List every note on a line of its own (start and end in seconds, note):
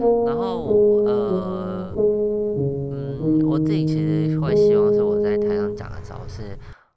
0.00 0.63 A#3
0.67 1.27 G#3
1.27 1.90 F#3
1.96 2.56 G#3
2.56 3.19 C#3
3.19 4.45 D#3
4.46 5.73 G#3